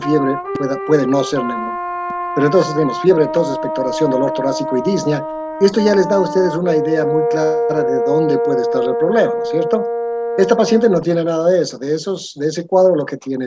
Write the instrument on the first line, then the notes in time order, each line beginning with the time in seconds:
trombone
0.00 F4
0.44 G4
1.35 F4
3.08 D#4
5.74 D4
6.60 A#3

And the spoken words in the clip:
fiebre puede, no ser neumonía. Pero entonces tenemos fiebre, tos, expectoración, dolor torácico y disnea. Esto ya les da a ustedes una idea muy clara de dónde puede estar el problema, ¿no es cierto? Esta paciente no tiene nada de eso, de, esos, de ese cuadro lo que tiene